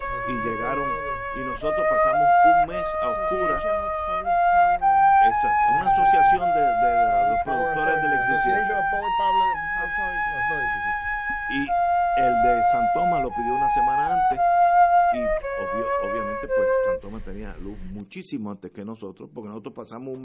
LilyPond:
\new Staff \with { instrumentName = "flute" } { \time 4/4 \tempo 4 = 113 cis''2. dis''4 | f''4 dis''2. | f''4 g''4 gis''4 g''4 | f''2 g''2~ |
g''4 ais''4 gis''2~ | gis''2 f''2~ | f''4 gis''4. fis''8 f''4~ | f''8 dis''8 cis''2 c''4 | }